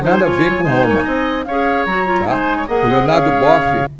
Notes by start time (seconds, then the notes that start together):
0.00 F3 D#4 C5 G#5
0.22 F4 C#5
0.48 F#3
0.62 G#3 D#4 C5
0.82 A#3
0.89 C#5
1.04 C4 D#5
1.44 C#4 G#4 C#5 F5
1.85 F#3 F#4 A#5
2.06 F4
2.25 G#3 D#4 C5 G#5
2.57 C#5
2.67 A#3 G#4 D#5 F#5
2.89 C4
3.07 C#4 C#5 F5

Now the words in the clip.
nada a ver com Roma. Tá? O Leonardo Boff